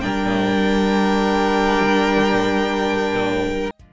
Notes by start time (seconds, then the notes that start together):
0.00 G3 D4 A#4 G5